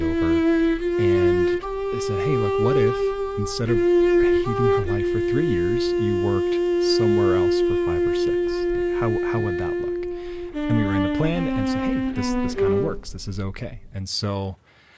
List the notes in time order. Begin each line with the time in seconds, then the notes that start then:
0.00 E4
0.79 F4
1.61 G4
3.67 F4
4.44 G4
4.85 F4
10.53 D4
11.33 C4
12.14 B3
12.55 G3